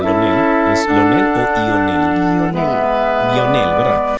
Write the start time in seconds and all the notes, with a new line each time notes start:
0.00 C#4 E4 A4 E5
0.84 D4 F#5
2.51 G#3 B3 B4 E5
3.35 D5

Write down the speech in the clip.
Lonel. ¿Es Lonel o Ionel? Ionel. Lionel, ¿verdad?